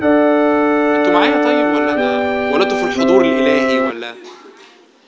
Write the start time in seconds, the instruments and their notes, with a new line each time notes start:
0.00 tuba D4, trombone A4, horn D5, trumpet F#5
1.95 tuba B3, trombone G4, trumpet G5
2.94 tuba C4, horn C5, trumpet E5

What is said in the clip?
أنتوا معايا طيب ولا أنا ولا أنتوا في الحضور الالهي ولا؟